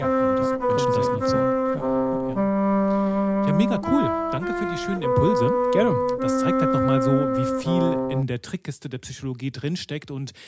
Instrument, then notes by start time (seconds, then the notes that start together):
bassoon
0.00 C4
0.59 B3
1.19 C4
1.78 C3
2.34 G3
3.82 E4
4.40 F4
5.01 B3
6.17 C4
7.63 C3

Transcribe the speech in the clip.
Ja, also dass ja, Menschen das nutzen. Vor. Ja, ja. Ja, mega cool. Danke für die schönen Impulse. Gerne. Das zeigt halt nochmal so, wie viel in der Trickkiste der Psychologie drinsteckt und